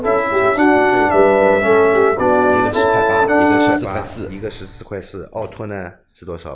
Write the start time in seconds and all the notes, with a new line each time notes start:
0.00 C#4 E4 A4 E5
0.31 G4
0.55 D4 F#4 F#5
1.10 G3 B4 E5
1.60 A3 C#4 A4
1.93 G4
2.18 B3 D4 F#4 D5
2.72 C#4 E4 A4 A5
3.26 D4 F#5